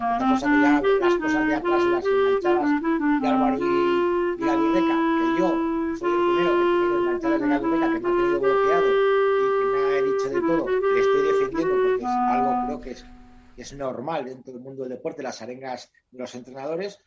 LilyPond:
\new Staff \with { instrumentName = "clarinet" } { \time 4/4 \tempo 4 = 150 ais8 c'8 d'4 g'8 f'8 dis'4 | f'4 g'4 f'8 d'8 e'8 d'8 | c'4 f'2 e'4~ | e'2. f'4~ |
f'2 e'8 d'8 e'4 | f'4 g'2.~ | g'4.~ g'16 f'16 e'8 fis'8 g'4~ | g'8. e'16 fis'4 b2 | }